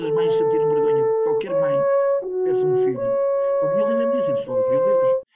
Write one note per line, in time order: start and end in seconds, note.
0.00 1.46 A4
1.46 2.21 C#5
2.22 2.95 F#4
2.95 4.45 C#5
4.47 5.22 C5